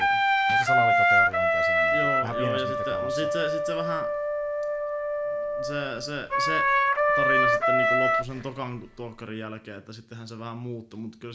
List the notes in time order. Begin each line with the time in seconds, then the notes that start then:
0.00 G5
0.66 F5
1.32 E5
2.27 D5
6.30 C#5
6.96 D5
7.61 E5